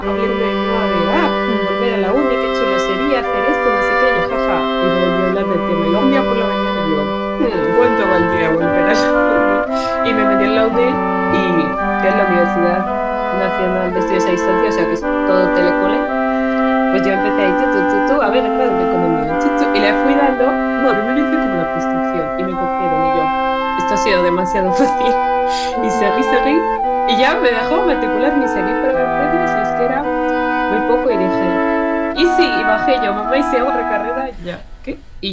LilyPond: <<
  \new Staff \with { instrumentName = "flute" } { \time 4/4 \tempo 4 = 56 d''2 e''4 f''4 | e''4 d''2 c''4 | d''4 e''4 d''2 | e''4 c''4 d''4 e''4 |
g''4 f''2 e''4~ | e''4 g''4 a''8 b''16 a''16 g''4 | fis''8 g''16 a''16 g''8 fis''4. e''4 | fis''4 e''4 fis''4 gis''4 | }
  \new Staff \with { instrumentName = "oboe" } { \time 4/4 b'2 c''4 d''4 | c''4 b'2 a'4 | g'8 f'8 e'4 a'4 g'4 | b'4 a'4 g'2~ |
g'4 a'4 g'2~ | g'4 c''2 b'4 | c''4 b'4. a'8 g'4 | b'4 a'4 fis'4 e'4 | }
  \new Staff \with { instrumentName = "clarinet" } { \time 4/4 g'1~ | g'2. e'4 | d'4 c'2 b4~ | b4 e'4 d'4 c'4 |
d'4 c'4 d'4 c'4~ | c'4 e'2.~ | e'2 dis'4 b4 | dis'4 e'4 b2 | }
  \new Staff \with { instrumentName = "bassoon" } { \time 4/4 g2 c'4 b4 | c'4 g2 a4 | b4 c'4 fis4 g4 | gis4 a4 b4 c'4 |
b4 a4 b4 c'4~ | c'2. b4 | a4 b2 e4 | b4 cis'4 dis'4 e'4 | }
>>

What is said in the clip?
hablé con Ainhoa de, ah, Hmm. volver a la uni, qué chulo sería hacer esto, no sé qué, y yo, jaja, y no volví a hablar del tema. Y luego un día por la mañana yo, hmm, ¿cuánto valdría volver a la uni? Y me metí en la UNED, y que es la Universidad Nacional de Estudios a Distancia, o sea que es todo telecole. Pues yo empecé ahí, tú, tú, tú, tú, a ver, el grado de economía, tú, tú, y le fui dando, bueno, primero hice como la prescripción, y me cogieron, y yo, esto ha sido demasiado fácil. Y seguí, seguí. Y ya me dejó matricularme y seguí para ver precios y es que era muy poco y dije, y sí, y bajé yo, mamá, y si hago otra carrera, Y ya, ¿qué? Y